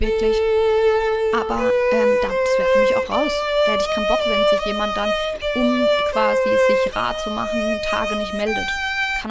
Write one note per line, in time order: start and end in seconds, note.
0.02 1.56 A4
1.58 2.29 B4
2.29 3.06 C5
3.11 3.85 D5
3.85 4.20 D#5
4.20 4.58 D5
4.58 5.35 D#5
5.41 6.12 D5
6.12 6.89 C5
6.92 8.46 D#5
8.46 9.23 G5